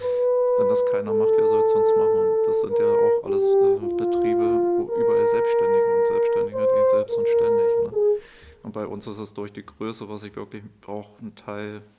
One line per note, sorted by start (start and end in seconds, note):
0.00 1.06 B4
1.06 2.69 A4
2.69 3.24 A#4
3.25 3.79 G4
3.81 4.88 F4
4.88 6.51 A#4
6.52 7.06 C5
7.08 7.90 A#4
7.92 8.19 G#4